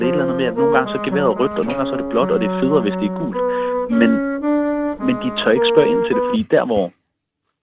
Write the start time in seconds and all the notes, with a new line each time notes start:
0.00 F3
0.55 A#3
0.83 G#3
1.10 F#3
1.34 G#3
1.64 C#3
2.20 F#3
3.31 B3
3.90 C#4
4.40 D4
4.99 G#3
5.54 A#3
6.10 B3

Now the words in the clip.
det er et eller andet med, at nogle gange så er geværet rødt, og nogle gange så er det blåt, og det er federe, hvis det er gult. Men, men de tør ikke spørge ind til det, fordi der, hvor